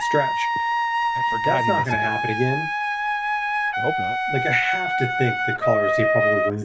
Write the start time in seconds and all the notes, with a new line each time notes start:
0.00 A#5
1.88 G#5
3.73 F#5
5.61 D#5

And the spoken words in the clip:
stretch. I forgot. That's not going to happen again. I hope not. Like I have to think that Colorado State probably wins